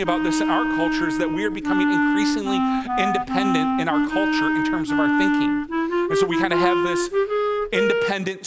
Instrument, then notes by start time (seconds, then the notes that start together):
clarinet
0.03 D#4
1.62 D4
2.43 C4
2.85 B3
3.27 C4
3.88 D4
4.07 D#4
4.85 D4
5.68 E4
5.88 F4
6.08 G4
6.28 E4
6.48 F4
7.10 G4
7.26 G#4
7.72 A#4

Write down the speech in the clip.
about this in our culture is that we are becoming increasingly independent in our culture in terms of our thinking. And so we kind of have this independent